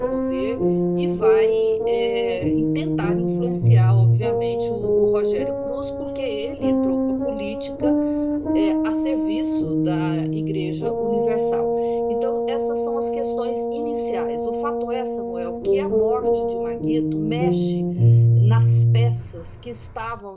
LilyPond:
\new Staff \with { instrumentName = "tuba" } { \time 4/4 \tempo 4 = 100 c'4 f4 a4 ais4 | dis4 f4 ais,4 ais4 | gis4 cis'2 c'4 | cis'4 d'4 dis'2 |
dis2 ais2~ | ais1~ | ais2 g8 a8 ais4 | dis4 f4 ais,2 | }